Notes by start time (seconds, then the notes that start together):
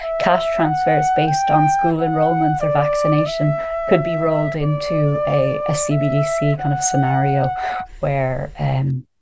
0.00 E5
0.64 F#5
1.26 G5
1.97 F#5
2.60 D5
3.25 E5
4.59 D5
5.90 E5
6.56 F#5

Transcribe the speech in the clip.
cash transfers based on school enrollments or vaccination, could be rolled into a, a CBDC kind of scenario where, um,